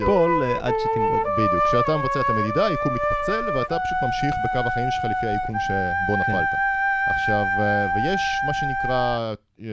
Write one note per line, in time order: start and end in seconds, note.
0.00 0.60 B4
0.66 1.24 A4
1.24 1.84 D5
1.84 2.45 C#5
2.45 3.67 D5
3.68 5.52 F#5
5.52 9.18 G5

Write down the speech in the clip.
תיפול אה, עד שתמדד. בדיוק. כשאתה מבצע את המדידה, היקום מתפצל, ואתה פשוט ממשיך בקו החיים שלך לפי היקום שבו כן. נפלת. עכשיו, אה, ויש מה שנקרא